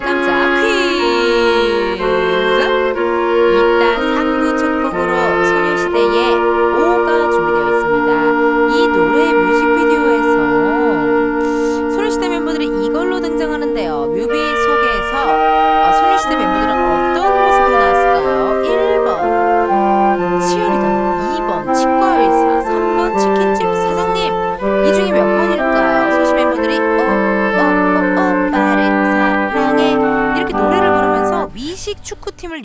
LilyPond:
<<
  \new Staff \with { instrumentName = "flute" } { \time 4/4 \tempo 4 = 61 cis''2 c''4 cis''4 | dis''2 d''2 | f''1~ | f''2.~ f''8 g''8~ |
g''8 gis''4 g''8 f''8 dis''4 f''8 | g''8 a''4. g''4 a''4~ | a''4 d''4 e''8 d''8 c''4 | d''8 c''8 b'4 a'4 g'4 | }
  \new Staff \with { instrumentName = "oboe" } { \time 4/4 gis'4 ais'4 c''4 ais'4~ | ais'4 a'4 ais'2~ | ais'1~ | ais'2~ ais'8 d''4 dis''8~ |
dis''4. d''4 c''4.~ | c''1~ | c''4 b'8 a'8 g'4 a'4~ | a'4 g'4. fis'8 d'4 | }
  \new Staff \with { instrumentName = "clarinet" } { \time 4/4 f'2 fis'4 f'4 | dis'4 f'2. | d'1~ | d'2~ d'8 ais'4.~ |
ais'8 dis'8 f'8 g'2 f'8~ | f'2 e'4 f'8 g'8 | a'4 g'8 f'8 e'2 | d'2 c'4 b4 | }
  \new Staff \with { instrumentName = "bassoon" } { \time 4/4 cis'4 ais4 a4 ais4 | c'4 f4 ais2~ | ais1~ | ais2.~ ais8 dis'8~ |
dis'8 c'4 b4 c'8 ais8 a8 | g8 f8 g8 gis8 c'8 ais8 a8 g8 | f4 g4 c'8 b8 a8 g8 | fis4 g4 d4 g,4 | }
>>